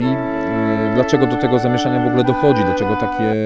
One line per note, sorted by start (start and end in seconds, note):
0.00 1.11 C#4
0.00 1.12 E4
0.00 2.22 A4
0.00 1.13 E5
1.11 2.22 D4
1.11 3.33 D4
1.11 2.23 F#5
2.23 3.33 B3
2.23 3.33 B4
2.23 2.78 G5
2.80 3.33 F#5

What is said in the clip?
i y, dlaczego do tego zamieszania w ogóle dochodzi, dlaczego takie